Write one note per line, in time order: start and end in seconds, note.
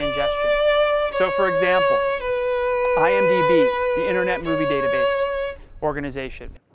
0.00 1.11 D5
1.12 2.20 C#5
2.20 4.42 B4
4.44 5.56 C#5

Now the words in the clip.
ingestion. So for example, IMDb, the Internet Movie Database organization,